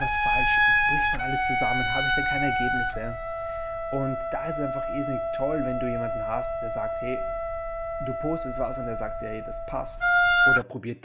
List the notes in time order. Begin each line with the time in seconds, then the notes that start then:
0.00 G#5
1.18 F#5
2.93 E5
10.00 F5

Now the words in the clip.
was falsch, bricht dann alles zusammen, habe ich dann keine Ergebnisse. Und da ist es einfach irrsinnig toll, wenn du jemanden hast, der sagt, hey, du postest was und der sagt, hey, das passt. oder probiert